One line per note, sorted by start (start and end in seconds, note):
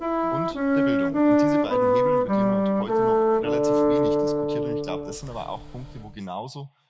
0.00 0.54 E4
0.54 1.12 C#4
1.12 1.67 D4
1.67 2.25 B3
2.27 2.85 G3
2.86 3.42 A3
3.42 5.15 D3